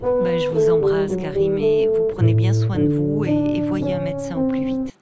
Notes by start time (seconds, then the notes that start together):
0.02 B3
0.54 A3
0.80 G3
1.09 F#3
1.34 G3
1.60 A3
2.19 A2
2.73 D3
3.25 D4
3.81 C#4
4.35 C4